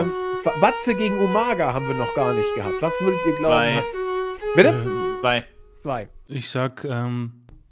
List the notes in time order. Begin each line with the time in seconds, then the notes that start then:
0.00 F#4
0.44 A#4
0.84 B4
1.76 A#4
2.18 G#4
2.64 F#4
2.82 B4
3.49 A#4
3.93 F#4
4.40 G#4
4.84 F#4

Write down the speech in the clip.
Ähm, Batze gegen Umaga haben wir noch gar nicht gehabt. Was würdet ihr glauben? Hat... Bitte? Äh, zwei. Zwei. Ich sag ähm,